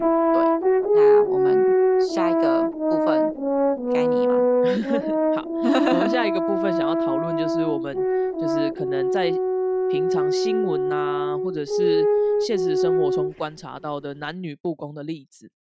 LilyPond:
\new Staff \with { instrumentName = "horn" } { \time 4/4 \tempo 4 = 144 e'4. fis'8 gis'4 fis'4~ | fis'4 e'4. dis'4. | cis'4 b2~ b8 cis'8 | dis'4 e'2.~ |
e'2. fis'4 | e'4 fis'2.~ | fis'1 | gis'2 fis'2 | }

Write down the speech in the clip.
对，那我们下一个部分该你吗？好，我们下一个部分想要讨论就是我们就是可能在平常新闻啊，或者是现实生活中观察到的男女不公的例子。